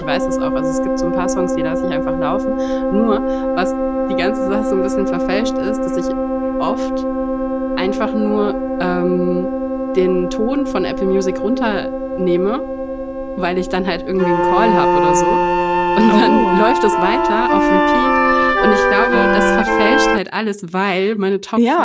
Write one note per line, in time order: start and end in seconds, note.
0.00 14.17 C4
0.00 14.16 E4
0.00 17.46 C5
0.00 14.18 G5
14.16 16.36 F3
14.16 18.53 F4
14.16 18.55 A5
16.37 16.90 F4
16.90 17.45 E4
17.47 18.01 D4
17.47 19.10 D5
18.01 18.55 C4
18.53 19.11 B3
18.53 19.08 G4
18.53 20.18 G5
19.08 19.64 G3
19.08 19.62 F4
19.08 19.65 B4
19.64 20.18 A3
19.64 20.18 E4
19.64 20.18 C5